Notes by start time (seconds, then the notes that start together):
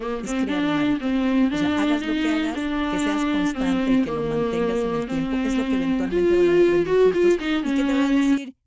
0.00 A#3
0.25 C4
0.48 D4
1.00 C4
1.50 D4
2.00 D#4
2.55 D4
3.54 C4
4.07 A#3
5.07 C4
6.11 F4
6.86 F#4
7.13 F4
7.39 D#4
7.63 C#4